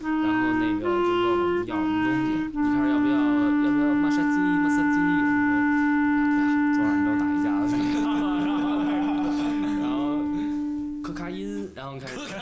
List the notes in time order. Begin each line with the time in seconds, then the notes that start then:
0.00 D#4
0.81 F4
1.66 D#4
2.50 D4